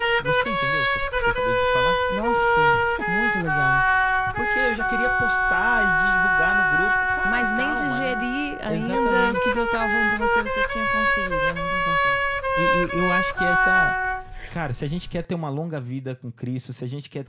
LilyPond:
\new Staff \with { instrumentName = "oboe" } { \time 4/4 \tempo 4 = 135 ais'8 b'8 cis''4. b'16 ais'16 b'4~ | b'4 ais'4.~ ais'16 gis'4 fis'16~ | fis'4.~ fis'16 gis'4 fis'4~ fis'16~ | fis'1~ |
fis'1 | ais'4 b'8 ais'8 gis'4 ais'8 c''8 | cis''4. c''8 cis''2 | c''4 cis''4 fis'2 | }